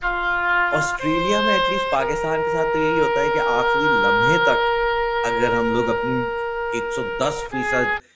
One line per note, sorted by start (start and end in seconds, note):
0.02 0.99 F4
0.99 1.99 C5
1.99 7.49 A#4
7.50 8.00 G#4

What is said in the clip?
Australia میں ایٹ لیسٹ پاکستان کے ساتھ تو یہی ہوتا ہے کہ آخری لمحے تک اگر ہم لوگ اپنی ایک سو دس فیصد